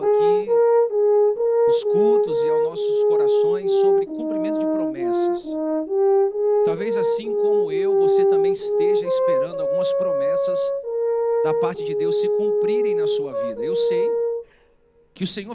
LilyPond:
\new Staff \with { instrumentName = "horn" } { \time 4/4 \tempo 4 = 133 gis'4 ais'4 gis'4 ais'4 | gis'4 ais'4 gis'2 | g'4 dis'2 f'4 | dis'4 g'4 gis'4 ais'4 |
gis'4 g'2 gis'4 | c''4 cis''2. | ais'2 gis'2~ | gis'4. cis''8 ais'2 | }